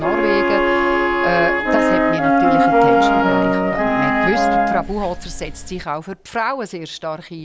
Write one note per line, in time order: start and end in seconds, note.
0.00 1.62 C#3
0.00 1.62 F4
0.00 2.68 G#4
0.00 1.62 C#5
1.62 2.17 C4
1.62 2.15 D#4
1.62 2.17 D#5
2.16 3.76 C#4
2.16 2.41 C#4
2.16 3.23 F5
2.41 2.68 C4
2.71 2.98 A#3
2.71 3.76 A#4
2.98 3.22 G#3
3.22 3.75 F#3
3.22 4.30 D#5
3.76 4.29 G#3
3.76 4.29 C4
3.76 4.83 G#4
4.29 4.83 C#3
4.29 4.83 G#3
4.29 4.84 F5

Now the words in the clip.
Norwegen. Äh, das hat mir natürlich Attention gegeben. Ich, äh, man gewusst, Frau Buchholzer setzt sich auch für die Frauen sehr stark in